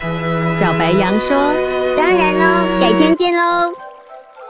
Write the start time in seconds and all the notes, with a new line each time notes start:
0.00 E3 G#4 B4 E5
1.05 B3 F#4 D#5
2.09 F#3 A#4 C#5
2.64 E4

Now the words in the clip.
小白羊说。当然喽，改天见喽！